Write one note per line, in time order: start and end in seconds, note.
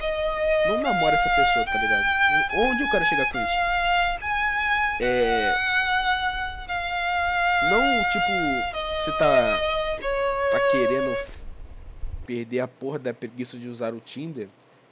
0.00 0.83 D#5
0.84 1.66 F5
1.66 2.48 G5
2.48 3.32 G#5
3.33 4.17 F5
4.20 5.01 G#5
5.01 6.67 F#5
6.67 8.73 F5
8.73 9.98 D#5
10.01 11.26 C#5